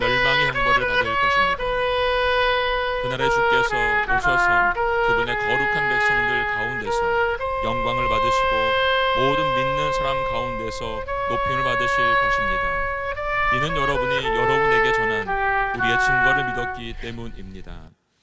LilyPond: \new Staff \with { instrumentName = "oboe" } { \time 4/4 \tempo 4 = 114 b'4 cis''8 b'8 cis''4 b'4~ | b'2 ais'4 gis'8. fis'16 | f'4 ais'4 gis'2~ | gis'4 ais'4 c''2~ |
c''1~ | c''4 cis''2.~ | cis''4 d''4 cis''8 b'8 a'4~ | a'4 g'4 fis'2 | }